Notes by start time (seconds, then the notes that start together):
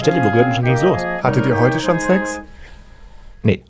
0.00 F3 C#4 G#4 F5
0.28 C#3 C4
0.61 D#3 A#3 G4 D#5
0.91 F3 G#4
1.21 G3 D#4 A#4 C#5
1.50 D#3 G4
1.82 G#3 G#4 C5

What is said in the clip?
Stelle berührt und schon ging's los. Hattet ihr heute schon Sex? Nee,